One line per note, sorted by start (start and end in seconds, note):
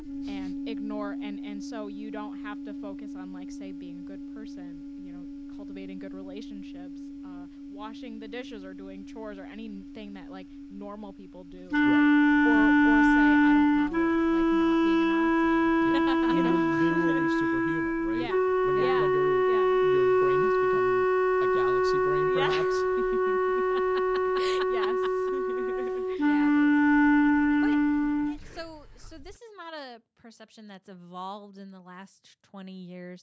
0.00 11.71 C#4
11.71 13.89 D4
13.90 18.27 E4
18.27 26.18 F#4
26.18 28.36 D4